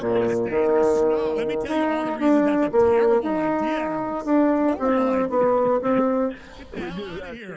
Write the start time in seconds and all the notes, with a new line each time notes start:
0.00 A#2
0.50 D#3
1.67 D#4
2.19 D4
2.72 A#3
3.22 D#4
4.25 D4
4.79 C4
5.29 B3
5.81 C4